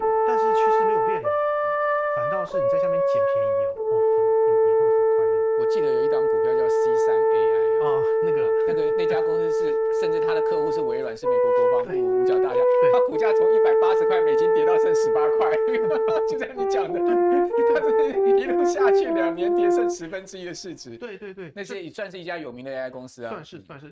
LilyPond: \new Staff \with { instrumentName = "horn" } { \time 4/4 \tempo 4 = 96 a'2 d''2 | cis''2 a'2~ | a'1~ | a'1~ |
a'2 b'4 fis'4 | b'4 a'2.~ | a'2~ a'8 g'8 f'4 | ais'8 a'8 g'8 f'8 g'8 e'8 f'4 | }